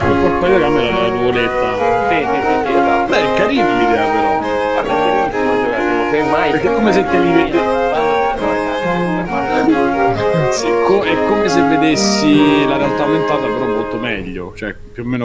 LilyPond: <<
  \new Staff \with { instrumentName = "flute" } { \time 4/4 \tempo 4 = 136 cis''2. dis''4 | f''4 fis''4 f''4 dis''4 | f''4 g''4 gis''4 g''4 | gis''2 fis''4 f''4~ |
f''4 dis''8 f''8 g''4 gis''4~ | gis''4 fis''4 f''4 dis''4 | cis''4 dis''4 f''4 dis''4 | cis''4 c''2. | }
  \new Staff \with { instrumentName = "violin" } { \time 4/4 gis'4 ais'2 b'4~ | b'4 ais'4 gis'8 ais'8 c''4 | ais'2 c''4 cis''4 | gis'4 ais'2. |
gis'8 ais'8 c''4 cis''4 c''4~ | c''4 ais'4 gis'8 ais'8 c''4 | ais'4 gis'2 ais'4 | g'4 gis'2. | }
  \new Staff \with { instrumentName = "saxophone" } { \time 4/4 f'2 fis'2 | gis'4 cis'8 dis'8 f'4 gis'4 | f'4 dis'2 d'4 | dis'4 f'4 dis'4 cis'8 dis'8 |
f'8 fis'8 gis'4 ais'4 dis'4 | f'8 dis'8 cis'8 dis'8 f'8 g'8 gis'8 fis'8 | f'4 dis'4 cis'4 ais4 | dis'1 | }
  \new Staff \with { instrumentName = "double bass" } { \time 4/4 cis'4 ais4 fis4 b4 | ais8 gis8 ais8 c'8 cis'4 c'4 | d'4 dis'4 gis4 ais4 | c'4 d'4 dis'4 ais8 c'8 |
cis'4 c'4 ais4 gis4 | f4 ais8 c'8 cis'4 gis4 | ais4 c'4 cis'4 g4 | dis4 gis2. | }
>>